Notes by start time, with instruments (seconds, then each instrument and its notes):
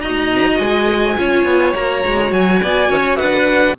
0.00 cello D#4, viola F#4, violin D#5 A#5
0.58 cello G#3, violin G#5
1.16 cello C#4, viola F4, violin C#5
1.44 cello B3
1.74 cello A#3, viola F#4, violin A#5
2.06 cello G#3
2.31 cello F#3, violin G#5
2.62 cello B3, violin D5
2.89 cello C#4, violin C#5
3.17 cello D4, violin B4 F#5